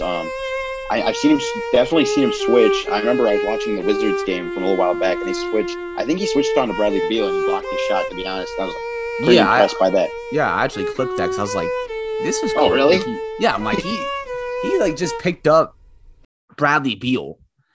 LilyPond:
\new Staff \with { instrumentName = "violin" } { \time 4/4 \tempo 4 = 126 c''2 ais'2 | gis'4 g'4 gis'2 | g'4 f'2.~ | f'4 a'4 ais'8 a'8 g'4 |
c''4 ais'2.~ | ais'2~ ais'8 gis'8 fis'4 | b'4 a'2.~ | a'8 b'8 cis''4 b'4. ais'8 | }